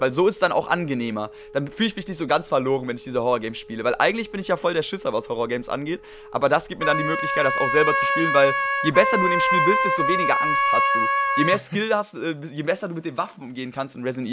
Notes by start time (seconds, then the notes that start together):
0.00 G#4
6.80 C#5
8.94 C5
9.97 C#5